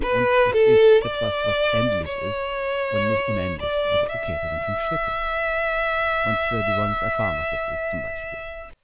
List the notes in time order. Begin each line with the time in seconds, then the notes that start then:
0.02 B4
0.52 A4
1.01 D5
2.05 C#5
3.59 D5
4.08 E5